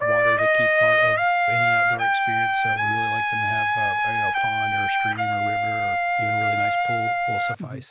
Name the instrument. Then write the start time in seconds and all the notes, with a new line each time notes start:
trumpet
0.00 D5
0.38 D#5
1.17 F5
1.98 G5
2.77 G#5
4.34 G5
5.17 F5